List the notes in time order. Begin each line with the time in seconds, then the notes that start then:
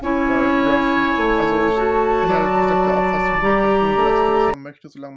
0.00 C#4 E4 C#5 G#5
1.17 A3
1.75 F#4 A5
2.27 F#3 D5
3.41 G3 G4 A#5
3.96 A3